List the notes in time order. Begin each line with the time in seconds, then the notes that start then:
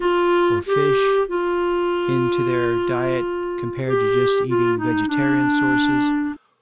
0.00 F4
0.66 G4
1.27 F4
3.86 G4
4.47 F4
4.77 D#4
5.07 D4